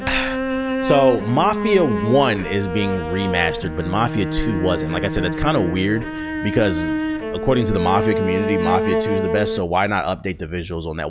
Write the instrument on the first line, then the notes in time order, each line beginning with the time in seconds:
cello
0.00 C4
1.18 G#3
2.42 A#3
3.62 D#3
6.02 D#4
7.20 A3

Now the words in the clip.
so Mafia 1 is being remastered, but Mafia 2 wasn't. Like I said, that's kind of weird because according to the Mafia community, Mafia 2 is the best. So why not update the visuals on that?